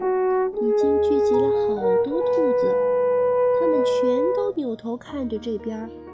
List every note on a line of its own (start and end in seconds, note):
0.00 0.52 F#4
0.53 1.80 G#4
1.80 2.06 A#4
2.10 4.56 B4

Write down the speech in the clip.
已经聚集了好多兔子，它们全都扭头看着这边，